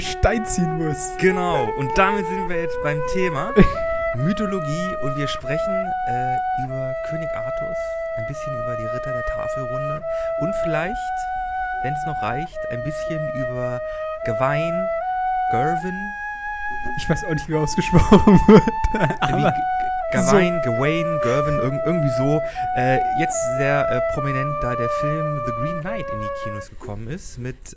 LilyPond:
\new Staff \with { instrumentName = "flute" } { \time 4/4 \tempo 4 = 72 fis'4. gis'8 a'4 b'4 | cis''8 e''8 dis''4. e''8 fis''4 | e''2 dis''2 | e''4 fis''2 dis''4~ |
dis''4 e''4 fis''4 gis''4~ | gis''4 a''2 fis''4 | e''4 d''4 e''4 fis''4 | e''4 d''2 cis''4 | }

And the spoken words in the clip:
Stein ziehen muss. Genau. Und damit sind wir jetzt beim Thema Mythologie und wir sprechen äh, über König Artus, ein bisschen über die Ritter der Tafelrunde und vielleicht, wenn es noch reicht, ein bisschen über Gawain, Gerwin, Ich weiß auch nicht, wie ausgesprochen wird. Aber Gawain, Gawain, Gerwin, irg irgendwie so. Äh, jetzt sehr äh, prominent, da der Film The Green Knight in die Kinos gekommen ist, mit